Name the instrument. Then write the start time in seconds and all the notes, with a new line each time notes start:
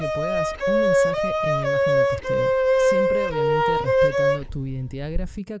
violin
0.00 D#5
0.60 C#5
1.13 D#5
1.63 C#5
2.23 C5
3.30 A#4
3.85 C5
4.12 C#5